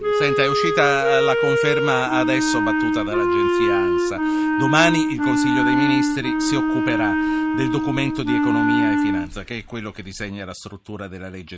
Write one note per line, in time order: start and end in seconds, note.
0.00 1.00 G#4
1.00 2.04 A#4
2.05 3.09 D#4
3.10 4.13 F4
4.13 5.15 D#4
5.15 6.19 D4
6.20 8.23 D#4
8.23 9.26 D4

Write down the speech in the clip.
Senta, è uscita la conferma adesso battuta dall'agenzia ANSA. Domani il Consiglio dei Ministri si occuperà del documento di economia e finanza, che è quello che disegna la struttura della legge